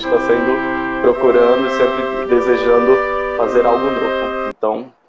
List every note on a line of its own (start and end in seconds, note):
0.00 1.13 C3
0.00 1.13 E4
0.00 1.11 G4
0.00 1.13 C5
1.11 2.26 C4
1.11 4.51 G4
1.11 2.25 C5
1.11 2.26 E5
2.27 3.41 B3
2.27 3.37 D5
2.27 3.41 D5
3.37 4.51 C4
3.37 4.51 C5
3.37 4.50 D#5